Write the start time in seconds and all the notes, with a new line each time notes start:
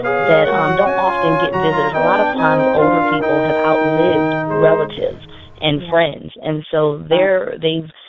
0.00 B3 G#4 C#5 F5
0.23 G#3
0.43 A#3 F#4 F#5
0.67 F#3
0.85 C#4 G#5
1.06 F4
1.51 F#3 F#4 A#5
1.72 F4
1.92 B3 D#4 D5 G5
2.13 D4
2.32 C4 D#4 C5 G#5
2.58 G5
2.77 D4 F4 F5
3.01 A#4
3.21 D#4 G5
4.08 D#3
4.46 G#3 G#4 C5